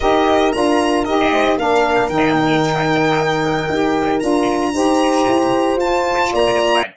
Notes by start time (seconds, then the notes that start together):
0.00 D#4 G4 A#4 D#5
0.52 D4 F4 A#5
1.04 D#4 G4 D#5
1.32 C5
1.57 A#3 D4 A#4 F5
2.09 D#3 D#4 G5
3.69 D#4 G4
4.19 D4 F4 A#5
4.73 D#4 G4 C5
5.27 E4
5.76 F4 A5
6.31 A#3 D5 A#5